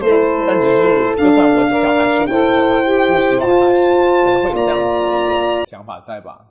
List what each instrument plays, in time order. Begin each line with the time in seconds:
0.00 tuba A3, saxophone E4, horn A4, violin C5
1.15 saxophone D4, tuba D4, violin F5
1.71 saxophone A#4, horn D5
2.26 tuba E4, saxophone A4, horn C5, violin G5
2.83 saxophone G4
3.40 tuba F4, saxophone F4, violin A5
4.53 tuba A#3, horn D5, violin A#5